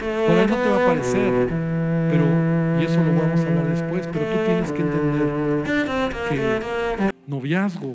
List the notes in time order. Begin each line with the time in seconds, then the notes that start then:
0.00 A3
0.49 B3
0.98 B2
1.50 E3
4.13 A3
4.67 D3
5.65 D4
5.86 C4
6.11 A#3
6.36 A3
6.61 A#3
6.98 G3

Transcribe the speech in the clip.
Ahora, Él no te va a parecer, pero, y eso lo vamos a hablar después, pero tú tienes que entender que noviazgo